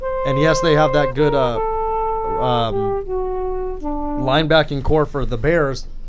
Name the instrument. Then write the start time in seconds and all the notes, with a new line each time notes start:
saxophone
0.00 C5
1.16 A#4
1.51 A4
2.66 G4
3.03 F#4
3.78 D4